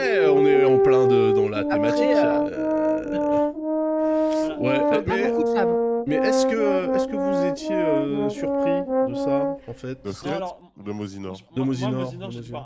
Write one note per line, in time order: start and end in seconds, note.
0.00 1.51 G4
1.54 2.52 D4
2.52 3.03 D#4
3.04 3.53 D4
3.53 4.54 D#4
4.54 5.05 D4
5.07 6.06 A#3
6.06 6.55 C4
6.55 6.80 C#4
6.81 7.06 C4
7.06 7.57 C#4
7.57 8.07 D#4
8.08 8.33 G#3
8.34 8.85 C#4
8.85 9.08 C4
9.08 9.58 C#4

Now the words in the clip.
on est en plein de, dans la thématique. euh, euh, Voilà. Ouais, Il faut pas beaucoup de femmes. Mais est-ce que, est-ce que vous étiez euh, surpris de ça, en fait? De Thread alors, ou de Mosinor Moi, De Mosinor, moi, Mosinor, de Mosinor.